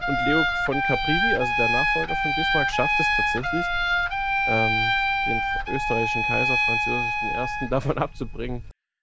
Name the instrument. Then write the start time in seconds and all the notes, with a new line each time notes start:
oboe
0.00 F5
0.71 G5
1.39 G#5
2.07 G5
2.71 G#5
3.42 F5
4.09 G5
5.66 G#5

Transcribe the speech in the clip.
Und Leo von Caprivi, also der Nachfolger von Bismarck, schafft es tatsächlich, ähm, den österreichischen Kaiser Franz Josef I. davon abzubringen,